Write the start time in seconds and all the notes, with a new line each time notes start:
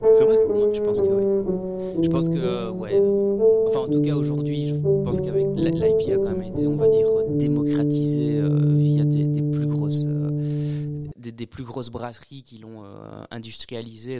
0.02 A3
0.48 G#3
0.96 G3
1.46 F#3
1.94 E3
2.40 F#3
2.90 G3
3.38 A3
3.87 D3
4.83 G3
5.10 F#3
5.31 G3
5.58 E3
5.79 A3
6.06 G3
6.28 F#3
6.53 D3
6.78 A3
7.26 D3